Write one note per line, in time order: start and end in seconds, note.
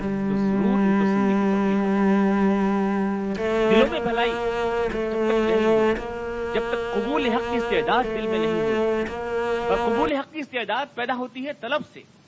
0.00 3.36 G3
3.37 3.86 A3
3.86 4.89 A#3
4.92 5.96 A3
5.97 8.03 A#3
8.03 9.06 A3
9.07 10.09 A#3